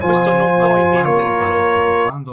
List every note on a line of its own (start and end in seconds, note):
0.00 1.05 F3
0.00 2.10 F4
0.00 1.05 C5
0.00 1.05 G#5
1.05 2.10 A#3
1.05 2.10 A#4
1.05 2.10 C#5